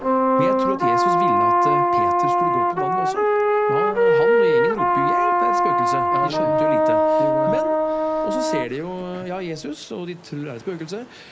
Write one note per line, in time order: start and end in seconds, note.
0.00 0.79 C4
0.79 2.76 F4
2.76 3.15 F#4
3.15 3.94 G#4
3.95 4.74 A#4
4.77 6.31 F4
6.31 8.68 D#4